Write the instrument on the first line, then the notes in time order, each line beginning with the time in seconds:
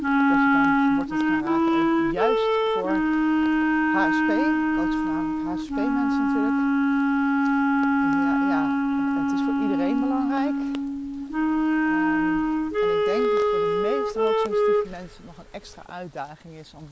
clarinet
0.00 C#4
1.07 D#4
1.43 E4
2.14 A4
2.83 D#4
5.67 C#4
11.30 D#4
12.71 G#4
14.14 A4
14.48 G#4